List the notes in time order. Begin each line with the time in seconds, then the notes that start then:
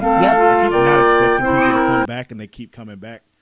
0.00 A3 C4 A4 F5
0.36 F4
0.70 A#3 D5 G5
1.39 C4 E4 C5
1.74 A#4